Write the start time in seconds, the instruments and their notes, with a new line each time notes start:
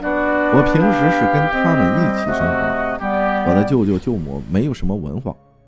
0.00 bassoon B3, clarinet D4, oboe F#4, flute D5
0.79 oboe G4, flute F5
1.51 clarinet C4, bassoon C4, flute D#5
1.88 clarinet G3
2.24 bassoon C3, clarinet A3, oboe F#4
2.99 bassoon G3, clarinet B3, oboe G4, flute D5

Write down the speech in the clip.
我平时是跟他们一起生活，我的舅舅舅母没有什么文化，